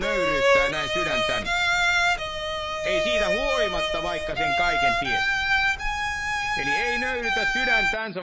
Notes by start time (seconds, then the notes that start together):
0.01 C#5
0.72 D#5
1.45 F5
2.18 D#5
4.36 F5
5.04 G5
5.79 G#5
7.22 G5